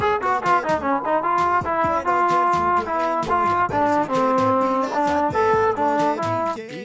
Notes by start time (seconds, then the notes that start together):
0.00 G#4
0.21 F#4
0.42 F4
0.63 D#4
0.81 C#4
1.05 D#4
1.23 F4
1.64 E4
2.05 F4
2.85 E4
3.29 F4
3.71 D4
4.08 C4
4.93 D4
5.33 A4
5.76 D4
6.16 E4